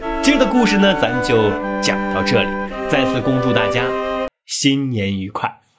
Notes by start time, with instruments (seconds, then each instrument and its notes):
0.00 cello C#4, viola E4, saxophone A4, clarinet E5
0.54 cello D4, viola D4, clarinet F#5
0.82 cello C#4
1.08 cello B3, saxophone B4
1.37 cello A3
1.61 cello G3, clarinet G5
2.69 cello C4, viola C4, saxophone G4, clarinet D#5
3.20 cello B3, viola G4, saxophone D5, clarinet D5
3.75 cello C4, saxophone C5, clarinet D#5